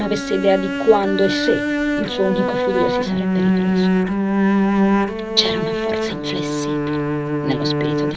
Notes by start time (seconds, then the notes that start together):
0.00 C#4
1.03 D4
2.07 B3
3.05 F#3
4.08 G3
5.08 A3
6.11 D3